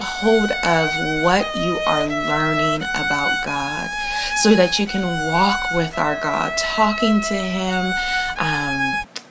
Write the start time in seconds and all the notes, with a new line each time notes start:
0.00 F#5
1.39 D#5
2.09 E5
2.80 F#5
3.46 G#5
4.87 F#5
5.92 E5
7.67 F#5
8.35 G#5